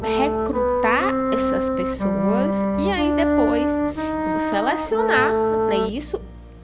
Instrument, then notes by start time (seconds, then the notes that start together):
bassoon
0.00 A3
0.51 B3
0.97 C4
1.99 G3
2.95 D4
3.95 D#4
4.90 A3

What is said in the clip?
recrutar essas pessoas e aí depois eu vou selecionar né, isso